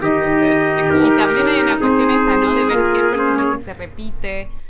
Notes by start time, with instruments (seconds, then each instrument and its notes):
0.00 tuba D#3, clarinet D#4, trumpet G4 D#5
0.89 tuba D#4, trumpet A#4
1.34 tuba C#4
1.80 tuba C4, trumpet G#4 C5
2.70 tuba A#3, clarinet F4, trumpet A#4
3.12 clarinet C#4, trumpet C5
3.36 trumpet C#5